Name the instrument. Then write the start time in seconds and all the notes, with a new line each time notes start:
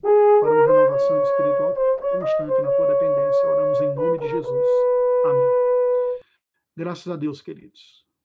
horn
0.03 G#4
0.44 A#4
0.66 C5
0.88 C#5
1.76 C5
2.01 C#5
2.21 D#5
2.47 C5
2.63 C#5
3.96 B4
4.20 A#4
4.44 B4